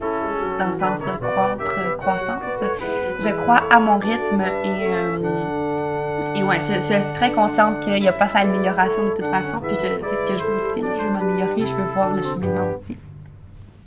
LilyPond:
<<
  \new Staff \with { instrumentName = "trumpet" } { \time 4/4 \tempo 4 = 150 a'2 b'8 cis''8 d''4 | e''4 fis''4 d''8 cis''8 b'4~ | b'4 cis''4 d''4 e''4~ | e''4 fis''2.~ |
fis''1 | e''4 d''4 cis''4 fis''4 | e''4 d''4 c''4 d''8 c''8 | b'4 a'2 g'4 | }
  \new Staff \with { instrumentName = "horn" } { \time 4/4 e'4 fis'4. ais'8 b'4 | ais'8 b'8 cis''4 b'4 e'8 fis'8 | gis'4 a'8 gis'8 fis'4 b'4 | a'1~ |
a'1~ | a'4 b'4 a'2 | gis'8 a'8 b'4 a'2 | g'2 fis'4 d'4 | }
  \new Staff \with { instrumentName = "trombone" } { \time 4/4 cis'2 d'8 e'8 fis'4 | g'4 fis'2 b4 | e'2 d'2 | cis'4 d'2.~ |
d'1 | e'2. d'8 cis'8 | b4 e'2 d'4~ | d'4 e'4 d'8 c'8 b4 | }
  \new Staff \with { instrumentName = "tuba" } { \time 4/4 a8 gis8 fis8 e8 d8 cis8 b,8 b8 | cis'8 b8 ais8 fis8 b8 a8 gis8 fis8 | e4 a4 b8 a8 g4 | a4 d2.~ |
d2 d'2 | cis'4 gis4 a4 d4 | e8 fis8 gis4 a8 g8 fis4 | g4 c4 d4 g,4 | }
>>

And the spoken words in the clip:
dans le sens de croître, croissance, je crois à mon rythme et, euh, et ouais, je, suis très consciente qu'il n'y a pas sa amélioration de toute façon, puis c'est ce que je veux aussi, là, je veux m'améliorer, je veux voir le cheminement aussi.